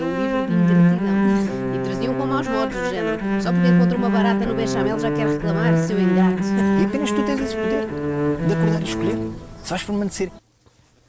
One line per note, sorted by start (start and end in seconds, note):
0.00 0.48 C4
0.48 0.97 F3
0.97 1.46 G3
1.48 2.44 C3
2.44 2.69 C4
2.73 2.94 B3
2.94 3.19 A3
3.20 3.44 G3
3.44 3.93 F3
3.94 4.44 G3
4.44 4.91 C3
4.91 5.40 D3
5.42 5.88 E3
5.88 6.37 F#3
6.39 6.88 G3
6.88 7.37 G#3
7.39 7.89 A3
7.90 8.38 D3
8.38 8.83 E3
8.83 9.32 A2